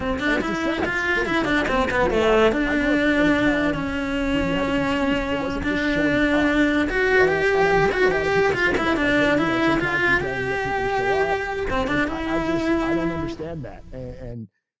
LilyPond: \new Staff \with { instrumentName = "cello" } { \time 4/4 \tempo 4 = 144 c'8 d'8 e'4 f'4 e'8 d'8 | c'8 b8 a4 d'2~ | d'4 cis'2.~ | cis'4. d'2~ d'8~ |
d'8 fis'4 g'4. fis'8 g'8~ | g'8 f'8 e'8 d'4 e'4 f'8~ | f'8 g'2.~ g'8 | c'8 d'8 e'2. | }